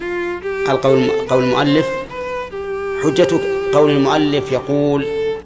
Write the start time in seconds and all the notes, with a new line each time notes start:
0.00 F4
0.41 G4
0.86 A4
1.27 B4
1.65 C5
2.09 B4
2.50 G4
4.98 A4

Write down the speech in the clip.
القول قول المؤلف؟ حجة قول المؤلف يقول